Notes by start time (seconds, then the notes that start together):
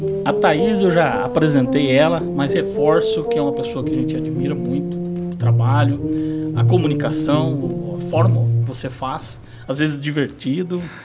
0.00 G3
0.26 G#3
0.56 A#3
1.12 B3
1.64 C4
2.19 F3
2.47 G3
2.74 A3
3.24 A#3
3.81 D#3
4.34 F3
5.40 A#2
6.00 D#3
6.55 A#2
6.79 D3
7.06 D#3
7.31 C3
7.61 F3
8.14 A#2